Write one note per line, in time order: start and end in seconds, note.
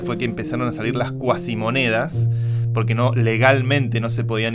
0.00 0.40 F3
0.40 0.82 D#3
0.82 1.25 C3
1.25 2.11 F3
2.12 4.45 A#2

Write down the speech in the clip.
fue que empezaron a salir las cuasimonedas, porque no legalmente no se podían